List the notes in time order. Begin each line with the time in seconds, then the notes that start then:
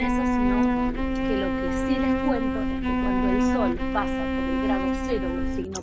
0.00 B3
0.95 C4
2.82 B3
3.78 C4